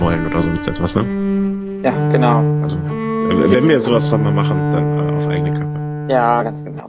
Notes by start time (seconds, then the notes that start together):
0.00 D4
0.96 G3
1.92 D3
2.89 A3
3.88 D3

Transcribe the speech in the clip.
wollen oder sonst etwas, ne? Ja, genau. Also wenn wir sowas mal machen, dann äh, auf eigene Kappe. Ja, ganz genau,